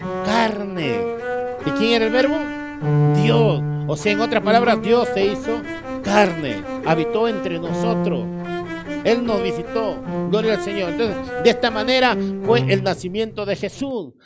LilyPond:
\new Staff \with { instrumentName = "double bass" } { \time 4/4 \tempo 4 = 149 fis2 ais4 b4 | cis'4 d'2 d4~ | d2 d'4 g8 a8 | ais8 b8 c'8 d'8 e'8 c'8 f'8 e'8 |
d'8 c'8 ais4 c'4 f4~ | f4 f'8 e'8 d'8 c'8 ais4 | c'4 f4 f'8 e'8 d'8 c'8 | b4 c'4 g4 c4 | }